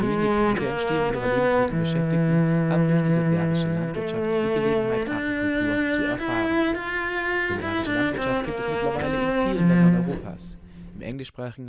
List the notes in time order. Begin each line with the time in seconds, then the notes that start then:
0.00 G#3
0.58 A#3
1.13 B3
1.71 E3
3.94 A3
5.06 D4
6.18 E4
6.74 F4
7.62 E4
7.85 D4
8.17 C4
8.44 A#3
9.01 C4
9.55 F3